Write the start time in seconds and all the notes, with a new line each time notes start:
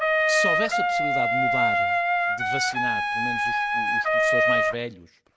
0.00 D#5
0.70 F5
2.39 F#5
2.74 G#5
4.04 D#5